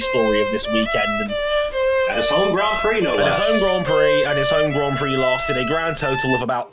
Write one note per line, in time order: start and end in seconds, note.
0.00 0.63 C5
0.63 0.85 D5
0.85 1.28 E5
1.28 1.71 D5
1.71 2.11 C5
2.11 2.54 D5
2.56 2.99 E5
3.00 3.85 D5
3.85 4.25 C5
4.25 4.68 D5
4.70 5.99 E5
6.00 6.42 A5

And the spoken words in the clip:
story of this weekend, and At his home Grand Prix, no less. his home Grand Prix and his home Grand Prix lasted a grand total of about